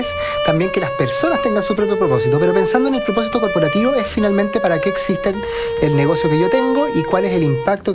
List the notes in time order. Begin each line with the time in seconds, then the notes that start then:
0.00 D5
0.60 C#5
1.79 A4
2.93 D5
4.17 C#5
5.33 A#4